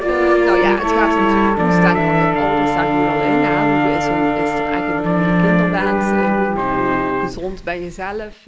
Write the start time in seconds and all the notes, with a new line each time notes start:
0.00 A#3 F4 D5
0.40 A#4
0.62 G3
0.77 A3 E4 A4 C#5
1.18 G3
1.54 F3 D4 D5
1.94 E3 E5
2.33 D3 F5
5.02 F3 D5
5.78 G3 G4 B4
6.54 C3 D#4 C5